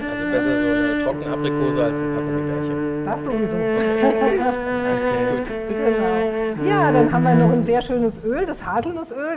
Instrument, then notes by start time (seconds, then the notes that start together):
cello
0.00 D4
1.12 D3
3.30 A3
4.36 B3
5.48 A3
6.56 D3
7.11 E3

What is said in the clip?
also ne? besser so eine Trockenaprikose als ein paar Gummibärchen. Das sowieso. Okay. Gut. Genau. Ja, dann haben wir noch ein sehr schönes Öl, das Haselnussöl.